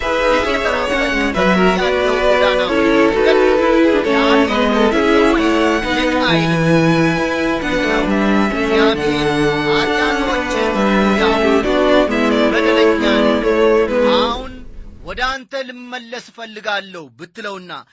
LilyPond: <<
  \new Staff \with { instrumentName = "violin" } { \time 4/4 \tempo 4 = 134 e''2 fis''4 e''4 | d''2 cis''4 b'4~ | b'4 cis''4 dis''4 e''4 | fis''2 gis''2~ |
gis''4 fis''4 e''2 | fis''1 | e''2 d''4 e''8 d''8 | cis''4 d''4 cis''4 b'4 | }
  \new Staff \with { instrumentName = "violin" } { \time 4/4 b'4 cis''2 b'8 ais'8 | b'2 a'2~ | a'8 gis'8 a'4 b'8 a'8 gis'4 | cis''4 b'2.~ |
b'2. a'4~ | a'2. b'4~ | b'4 a'8 g'8 fis'4 e'4~ | e'1 | }
  \new Staff \with { instrumentName = "viola" } { \time 4/4 gis'2 cis'4 fis'4~ | fis'2 e'4 fis'4 | e'8. d'16 cis'4 b4 e'4~ | e'4 dis'4 e'2~ |
e'4 d'2 cis'4 | d'1~ | d'4 cis'4 d'4 b4 | a4 b4 a4 b4 | }
  \new Staff \with { instrumentName = "cello" } { \time 4/4 e'8 dis'8 cis'8 b8 ais8 gis8 fis4 | b2 cis'4 dis'4 | e'4 a4 gis4 cis'4 | a4 b4 e2 |
e'4 b8 a8 g4 a4 | d2 d'8 cis'8 b8 a8 | g4 a4 b4 gis4 | a4 gis4 a4 gis4 | }
>>